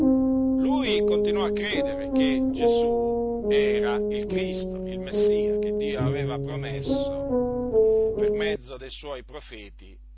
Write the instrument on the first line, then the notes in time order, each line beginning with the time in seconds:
tuba
0.00 C4
0.85 G#3
1.74 C#4
2.11 C4
2.59 A#3
3.42 G#3
4.29 F#3
5.11 G#3
5.99 C#3
6.88 C#4
7.29 B3
7.71 A3
8.15 G#3